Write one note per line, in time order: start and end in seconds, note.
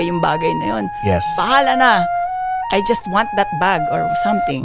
0.00 0.75 A#5
0.77 1.50 G#5
1.50 2.25 F5
2.25 2.62 F#5
2.62 3.00 A#5
3.02 3.76 G#5
3.76 4.51 F5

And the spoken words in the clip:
yung bagay na yon. Yes. Bahala na. I just want that bag or something.